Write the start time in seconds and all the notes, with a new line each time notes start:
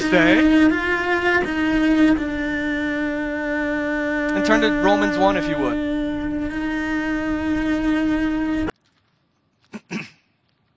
0.00 D#4
0.70 F4
1.44 D#4
2.17 D4
6.50 D#4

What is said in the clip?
say? And turn to Romans 1 if you would.